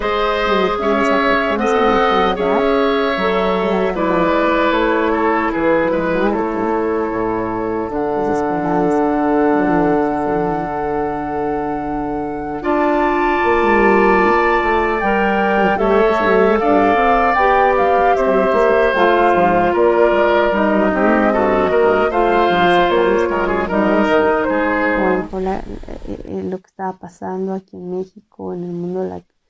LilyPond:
<<
  \new Staff \with { instrumentName = "flute" } { \time 4/4 \tempo 4 = 76 dis''4 e''4 fis''4 e''4~ | e''4 d''4 cis''4 b'4 | cis''2 fis''2~ | fis''1 |
a''2. g''4 | e''4 f''4 g''8 f''8 e''4 | f''4 d''4 dis''2 | f''4 cis''4 dis''4 c''4 | }
  \new Staff \with { instrumentName = "oboe" } { \time 4/4 c''4 cis''4 dis''4 cis''4~ | cis''4 b'4. a'8 gis'8 b'8 | a'1~ | a'1 |
d''1 | cis''4 d''2 c''4~ | c''4 ais'4. g'8 a'8 ais'8 | c''4. ais'16 gis'16 ais'4 gis'4 | }
  \new Staff \with { instrumentName = "clarinet" } { \time 4/4 gis'2 a'4 gis'4 | a'4 e'2.~ | e'2 d'2~ | d'1 |
f'2. ais'4 | a'2 g'2 | f'2 dis'4 fis'4 | f'2 dis'2 | }
  \new Staff \with { instrumentName = "bassoon" } { \time 4/4 gis4 cis'4 c'4 cis'4 | fis4 gis4 a4 e8 gis8 | a4 a,4 d2~ | d1 |
d'4 ais4. a8 g4 | a4 d'8 c'8 b4 c'8 ais8 | a8 f8 ais8 gis8 g8 c'4 ais8 | a8 f8 ais8 gis8 g8 dis8 gis4 | }
>>